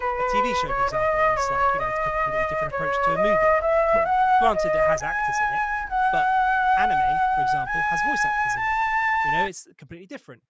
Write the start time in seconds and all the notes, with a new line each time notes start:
0.00 B4
0.67 C#5
0.91 D#5
1.36 C#5
1.79 D#5
2.71 C#5
3.15 D#5
3.61 E5
4.05 F#5
4.52 D#5
4.99 G#5
5.88 F#5
7.66 G#5
8.56 A5